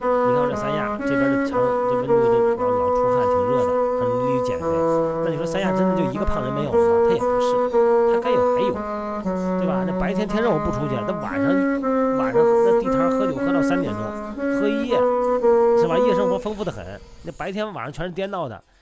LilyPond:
\new Staff \with { instrumentName = "bassoon" } { \time 4/4 \tempo 4 = 117 b4 gis4 cis'4 b4 | ais4 b2.~ | b4 e2 fis4 | gis4 ais4 b4 ais4 |
b4 gis4 fis2 | gis2 cis'4 c'4 | ais4 c'4 cis'4 gis4 | cis'4 b4 ais4 b4 | }